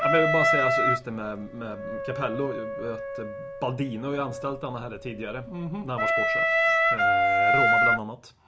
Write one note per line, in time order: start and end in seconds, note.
0.00 1.00 E5
1.00 5.96 C#5
5.96 6.96 E5
6.98 7.98 F5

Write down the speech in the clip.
Jag vill bara säga alltså, just det med, med Capello. Att Baldino har ju anställt denna herre tidigare. När han var sportchef. Eh, Roma bland annat.